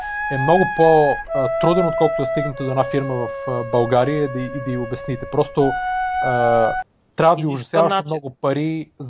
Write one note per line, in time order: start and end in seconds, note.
0.00 1.24 G#5
1.27 2.51 E5
2.51 5.58 C#5
5.58 6.82 F#5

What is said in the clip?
е много по-труден, отколкото да стигнете до една фирма в България и да, и да й обясните. Просто трябва да ви ужасяващо много пари